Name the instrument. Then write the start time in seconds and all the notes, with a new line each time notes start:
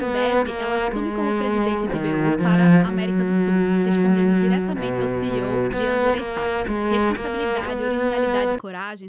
cello
0.00 B3
0.45 A#3
0.91 G#3
1.92 D#3
2.39 F3
2.86 F#3
4.75 B2
5.72 B3
6.17 A#3
6.67 G#3
7.16 A#3
7.65 B3